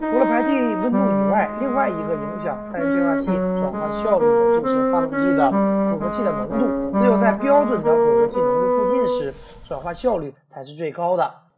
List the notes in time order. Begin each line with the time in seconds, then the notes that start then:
0.00 D#4
0.91 G3
1.36 G#3
2.76 C#4
3.26 F#3
3.71 G#3
4.18 A#3
4.62 C4
5.11 C#4
5.50 G3
5.99 G#3
6.49 C#3
6.92 G3
7.37 G#3
7.82 A#3
8.32 B3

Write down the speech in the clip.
除了排气温度以外，另外一个影响三元催化器转换效率的就是发动机的混合气的浓度。只有在标准的混合气浓度附近时，转换效率才是最高的。